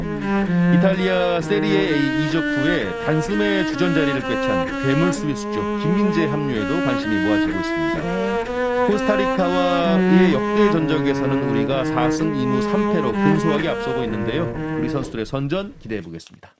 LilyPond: \new Staff \with { instrumentName = "cello" } { \time 4/4 \tempo 4 = 128 gis8 g8 f4 ais4 dis4 | dis'4 d'4 ais4 dis'4 | cis'4 c'4 cis'4 gis4~ | gis2 cis'4 dis'4 |
e'4 ais4 b4 c'4 | cis'4 fis4 gis4 cis4~ | cis4 dis4 gis2 | g8 gis8 ais4 ais,4 dis4 | }